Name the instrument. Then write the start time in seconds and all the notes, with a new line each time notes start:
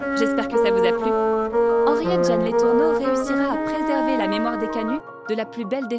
bassoon
0.00 C#4
0.52 A#3
0.99 A3
1.51 A#3
2.03 F3
2.50 A#3
3.02 C4
3.25 C#4
3.51 D#4